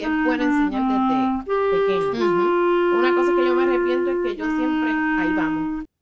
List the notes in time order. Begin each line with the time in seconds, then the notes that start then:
0.00 D#4
0.37 D4
0.69 C4
1.46 G4
2.17 F4
4.36 D#4